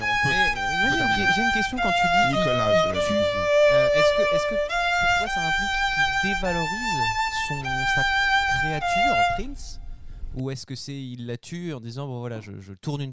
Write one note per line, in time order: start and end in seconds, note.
0.00 0.55 G#5
0.55 1.72 G5
1.77 2.32 F5
2.32 2.91 D#5
2.94 4.68 D5
4.68 5.26 F5
5.26 6.43 G5
6.44 7.62 A5
7.64 8.80 G5
8.80 9.39 F5